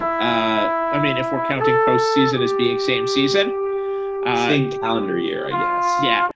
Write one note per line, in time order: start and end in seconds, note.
0.00 1.56 E4
1.59 2.35 A4
2.35 5.51 G4
5.51 6.30 F4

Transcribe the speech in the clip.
Uh, I mean, if we're counting postseason as being same season. Uh, Same calendar year, I guess. Yeah,